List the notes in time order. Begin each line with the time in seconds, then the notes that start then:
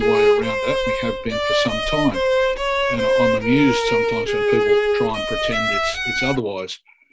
0.00 G#4
0.42 C5
1.30 D5
1.68 D#5
2.13 C5
2.56 C#5
2.97 C5
3.40 A#4
4.25 G#4
5.14 D#5
5.52 E5
5.94 F#5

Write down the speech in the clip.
way around that. We have been for some time. And I'm amused sometimes when people try and pretend it's, it's otherwise.